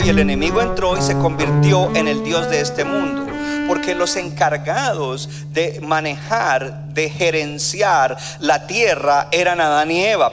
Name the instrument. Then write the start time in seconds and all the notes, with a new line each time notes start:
double bass
0.00 G3
0.48 F#3
0.94 C#3
1.44 D3
1.86 A3
2.31 B3
2.81 C#4
3.30 D4
4.22 D3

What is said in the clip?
y el enemigo entró y se convirtió en el Dios de este mundo. Porque los encargados de manejar, de gerenciar la tierra eran Adán y Eva,